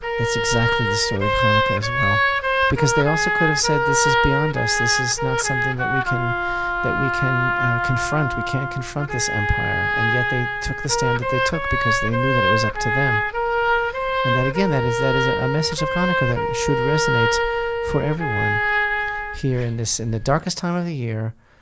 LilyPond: \new Staff \with { instrumentName = "oboe" } { \time 4/4 \tempo 4 = 99 ais'2 c''4 cis''4 | c''8 ais'8 gis'4 ais'4. gis'8~ | gis'8 ais'8 gis'8 fis'8 f'2~ | f'2. gis'4~ |
gis'2 ais'8 c''8 cis''4 | c''4 gis'4 ais'4 c''4 | ais'2 c''4 ais'4~ | ais'2 gis'2 | }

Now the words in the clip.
That's exactly the story of Hanukkah as well. Because they also could have said, "This is beyond us. This is not something that we can, that we can uh, confront. We can't confront this empire." And yet they took the stand that they took because they knew that it was up to them. And that again, that is that is a, message of Hanukkah that should resonate for everyone here in this in the darkest time of the year,